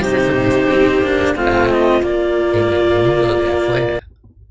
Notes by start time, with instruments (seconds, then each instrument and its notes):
0.00 cello C3 D#4, viola G4, clarinet C5
0.71 cello C4
1.01 cello A#3 D4
1.35 cello A3 C4, viola F4, clarinet F5
1.69 clarinet D#5
2.01 cello A#3, clarinet D5